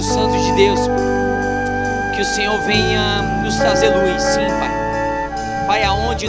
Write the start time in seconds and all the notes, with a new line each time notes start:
0.00 A5
0.87 G5
4.39 A5
5.29 G5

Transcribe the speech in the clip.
Santo de Deus, que o Senhor venha nos trazer luz, sim, Pai. Pai, aonde